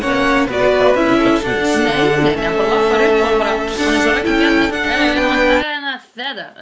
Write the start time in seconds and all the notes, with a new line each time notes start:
0.00 A#3 C#4 C#5 F#5
0.46 B3 F#4 B4 D5
0.94 C#4 E4 E5
1.18 A4
1.41 D4 F#5
1.88 D3
2.33 A3 C#4 E5
3.77 D4 F#5
4.22 C#4 E4 G5
4.69 D4 F#5
5.15 B3 B4 G5